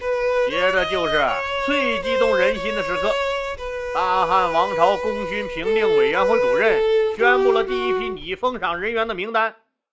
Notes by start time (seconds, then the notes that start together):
0.00 B4
0.50 C#5
0.75 D#5
1.27 C#5
2.03 C5
2.54 C#5
3.57 B4
5.63 A4
6.13 B4
6.63 A4
7.18 G4
7.66 F#4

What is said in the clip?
接着就是最激动人心的时刻——大汉王朝功勋评定委员会主任。宣布了第一批拟封赏人员的名单：